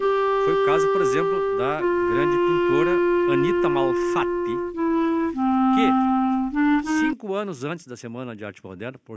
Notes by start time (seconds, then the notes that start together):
0.00 G4
1.78 F4
4.74 E4
5.33 C4
6.52 D4
6.82 D#4